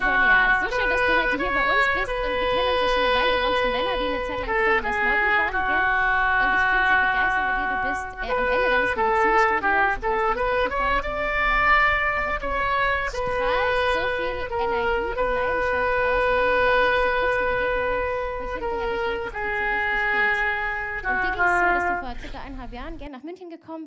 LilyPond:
\new Staff \with { instrumentName = "oboe" } { \time 4/4 \tempo 4 = 87 fis'4 b'4 cis''4 b'4~ | b'2~ b'8 a'8 gis'4 | fis'1 | b'4 a'4 g'8 a'8 b'8 cis''8 |
d''2 cis''4 b'4~ | b'4 ais'4 b'2~ | b'2. ais'4 | gis'2~ gis'8 fis'8 f'4 | }